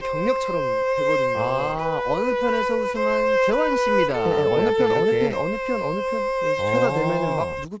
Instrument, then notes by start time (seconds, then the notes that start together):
violin
0.00 C5
1.79 B4
2.95 C5
3.51 B4
4.13 A4
5.31 C5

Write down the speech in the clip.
경력처럼 되거든요. 아, 어느 편에서 우승한 재환 씨입니다. 네, 네, 뭐 어느 편, 어느. 편, 어느 편, 어느 편에서 어. 최다 되면은 막 누구